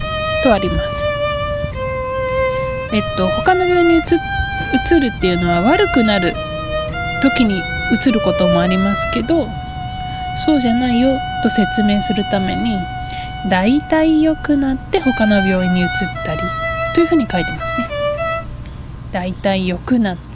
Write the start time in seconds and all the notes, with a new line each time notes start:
0.00 D#5
0.56 D5
1.73 C5
2.88 D#5
3.47 F5
4.07 G5
5.20 F5
6.33 D#5
6.92 F5
7.48 F#5
8.08 D5
8.65 E5
9.22 F#5
14.99 G5
15.59 F#5
16.14 E5
17.28 F#5
17.59 E5
17.89 D5
18.17 E5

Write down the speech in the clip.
とあります。えっと他の病院に移移るっていうのは悪くなる時に移ることもありますけどそうじゃないよと説明するために大体良くなって他の病院に移ったりというふうに書いてますね。大体良くなっ